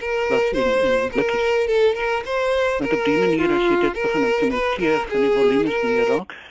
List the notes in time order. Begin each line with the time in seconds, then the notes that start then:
0.00 A#4
0.53 C5
1.12 A#4
1.67 A4
1.95 A#4
2.25 C5
2.82 A#4
3.38 F4
3.94 A#4
4.50 B4
4.79 A#4
5.09 G#4
5.66 A#4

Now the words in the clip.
glas en en blikkies. Want op die manier as jy dit begin implementeer, gaan die volumes meer raak